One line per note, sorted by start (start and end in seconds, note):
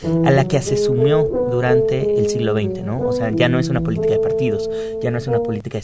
0.03 0.34 E3
0.34 0.65 F#3
0.65 0.97 G#3
0.97 1.30 A3
1.32 1.65 B3
1.65 1.98 A3
1.98 2.61 G#3
2.61 2.94 F#3
2.99 3.30 B3
3.30 3.95 E3
3.95 5.27 A3
5.27 5.60 A#3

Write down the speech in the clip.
a la que se sumió durante el siglo XX, ¿no? O sea, ya no es una política de partidos, ya no es una política de